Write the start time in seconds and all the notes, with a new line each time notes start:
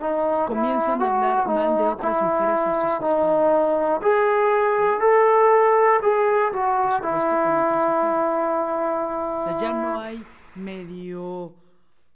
0.00 D#4
0.51 E4
1.00 F#4
1.46 D#4
2.01 E4
3.00 D#4
4.01 G#4
5.00 A4
6.01 G#4
6.52 F#4
7.02 E4